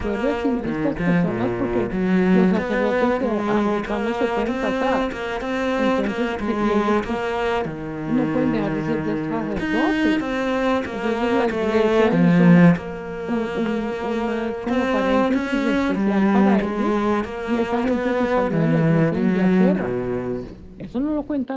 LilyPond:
\new Staff \with { instrumentName = "cello" } { \time 4/4 \tempo 4 = 94 ais4 dis8 f8 ais,4 fis4 | b4 gis4 ais4 c'4 | ais8 c'4 ais8 gis4 ais4 | dis2. dis'4 |
c'4 ais4 a4 f4 | ais2. c'4 | cis'4 g4 gis4 ais4 | b4 e4 fis4 b,4 | }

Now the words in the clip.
poder recibir estas personas porque los sacerdotes eh, anglicanos se pueden casar. Entonces, y ellos pues no pueden dejar de ser sacerdotes. Entonces la iglesia hizo un, como paréntesis especial para ellos y esa gente se salió de la iglesia de Inglaterra. Eso no lo cuenta